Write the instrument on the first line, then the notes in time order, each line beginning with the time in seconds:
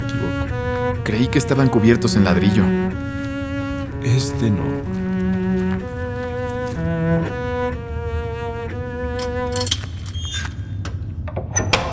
cello
0.00 C#4
0.49 B3
0.95 A#3
1.94 F#3
2.92 C#4
3.89 C#3
4.84 F#3
5.80 B3
6.75 E3
7.28 B3
7.72 A#3
8.71 B3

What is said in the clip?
equivoco. Creí que estaban cubiertos en ladrillo. Este no.